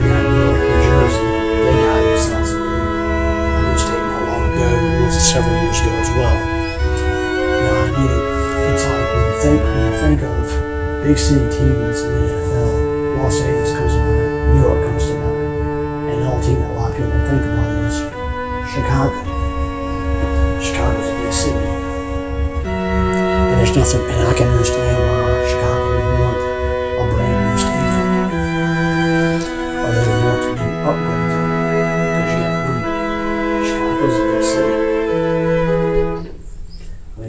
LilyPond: <<
  \new Staff \with { instrumentName = "violin" } { \time 4/4 \tempo 4 = 53 cis''4. dis''8 e''2 | gis''2 fis''4 e''4~ | e''8 fis''16 g''16 fis''2.~ | fis''1~ |
fis''1 | e''4 dis''2. | e''4 g''4 fis''4 e''4~ | e''2 c''4 b'4 | }
  \new Staff \with { instrumentName = "violin" } { \time 4/4 gis'4 a'4 b'2~ | b'2~ b'8 c''8 cis''4~ | cis''4 a'2.~ | a'1 |
b'4 cis''2. | ais'4 b'2.~ | b'2~ b'8 fis'8 gis'4~ | gis'4 b'4. a'4 gis'8 | }
  \new Staff \with { instrumentName = "viola" } { \time 4/4 e'1~ | e'2 fis'4 gis'4 | a'8 e'8 d'2.~ | d'1~ |
d'4 cis'2. | fis'1 | b4 e'4. dis'8 b4~ | b4 e'2. | }
  \new Staff \with { instrumentName = "cello" } { \time 4/4 cis'8 b8 a4 gis2 | e4 e'4 dis'4 cis'4 | a4 d'2 d4~ | d2. d'4 |
b4 ais2. | fis4 b2. | g8 fis8 e4 b4 e4~ | e4 gis4 a4 e4 | }
>>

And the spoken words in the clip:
not New York, New Jersey. They got themselves a new a new stadium not long ago. Was it several years ago as well? Now I get it it's like when you think when you think of big city teams in the NFL, Los Angeles comes to mind, New York comes to mind, and the only team that a lot of people don't think about is Chicago. Chicago's a big city, and there's nothing, and I can understand why Chicago would want a brand new stadium, or they would want to do upgrades on it, because you got to remember, Chicago's a big city. I